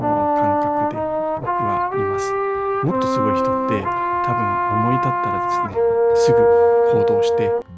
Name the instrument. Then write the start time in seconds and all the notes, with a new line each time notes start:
trombone
0.00 D4
0.93 D#4
1.45 F4
1.91 G4
2.87 C4
3.84 F4
5.71 A#3